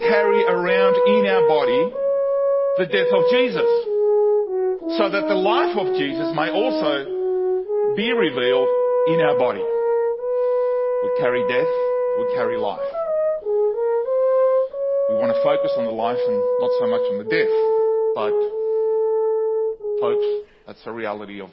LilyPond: \new Staff \with { instrumentName = "horn" } { \time 4/4 \tempo 4 = 94 ais'4 b'4 ais'8 b'8 cis''4~ | cis''8 b'4 ais'8 gis'4 fis'8 e'8 | dis'8 f'8 fis'8 e'8 dis'4 fis'4 | gis'8 ais'8 b'2 ais'4 |
b'1 | cis''16 e''16 dis''8 gis'8 ais'8 c''4 cis''4~ | cis''4 b'2 a'4~ | a'8 gis'8 a'2 gis'4 | }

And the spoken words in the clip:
carry around in our body the death of Jesus, so that the life of Jesus may also be revealed in our body. We carry death, we carry life. We want to focus on the life and not so much on the death. But, folks, that's the reality of